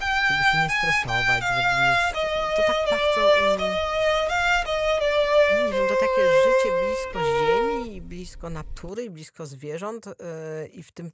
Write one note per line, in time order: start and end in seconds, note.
0.00 0.68 G5
0.68 1.04 G#5
1.08 1.41 G5
1.41 2.12 F5
2.14 2.85 D#5
2.85 3.56 D5
3.58 4.28 D#5
4.28 4.64 F5
4.65 5.00 D#5
5.00 5.71 D5
5.71 7.12 C5
7.12 7.84 A#4